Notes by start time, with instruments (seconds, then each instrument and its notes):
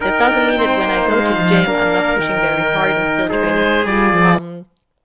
0.00 cello D#4, horn D#4, trumpet A#4, oboe G5
0.29 cello D4
0.56 cello C4, trumpet C5
0.82 cello A#3
1.09 cello G#3, oboe F5
1.36 cello F3
1.65 cello A#3, horn D4, trumpet A#4
2.18 cello D#3, horn D#4, oboe G5
3.28 cello G#3, trumpet G#4, oboe C5
3.85 cello G3, horn F4, oboe D5
4.12 cello F3